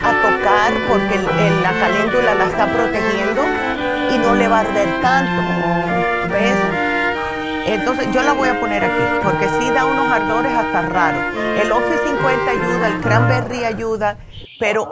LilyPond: <<
  \new Staff \with { instrumentName = "trumpet" } { \time 4/4 \tempo 4 = 143 d''2. g''4 | fis''8 e''8 d''4 e''2 | fis''4 g''2. | a''2 f''4 d''4 |
f''4 g''2. | f''2 g''2~ | g''2 f''4 dis''4 | d''4 c''2 ais'4 | }
  \new Staff \with { instrumentName = "oboe" } { \time 4/4 a'4 b'2 e''8 d''8 | c''4 b'8 a'8 g'4 c''8 b'8 | a'4 b'2 c''4~ | c''2 d''4 ais'4~ |
ais'2. c''4~ | c''4 ais'2.~ | ais'2. c''4 | ais'2 a'4 f'4 | }
  \new Staff \with { instrumentName = "cello" } { \time 4/4 fis'2 g'4 b'4 | a'8 g'8 fis'4 e'4 a'8 g'8 | fis'8 e'8 d'2 e'4 | f'2. g'4 |
f'4 dis'2.~ | dis'4 d'4 dis'2~ | dis'2 f'2~ | f'4 g'4 f'8 dis'8 d'4 | }
  \new Staff \with { instrumentName = "double bass" } { \time 4/4 d'8 c'8 b8 a8 g8 fis8 e4 | a4 b4 c'8 b8 a4 | d'8 c'8 b4 g4 c'4 | f2 ais4 g4 |
d'4 dis'4. d'8 c'8 ais8 | gis4 ais4 dis2~ | dis4 dis'4 d'4 a4 | ais4 dis4 f4 ais,4 | }
>>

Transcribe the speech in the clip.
a tocar porque el- el- la caléndula la está protegiendo y no le va a arder tanto. ¿Ves? Entonces, yo la voy a poner aquí, porque sí da unos ardores hasta raros. El Oxy 50 ayuda, el Cranberry ayuda, pero